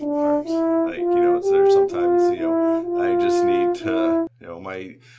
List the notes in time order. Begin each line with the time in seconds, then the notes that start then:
0.00 D4
0.44 E4
0.96 F4
1.41 G4
1.90 F4
2.36 E4
2.82 F4
3.80 E4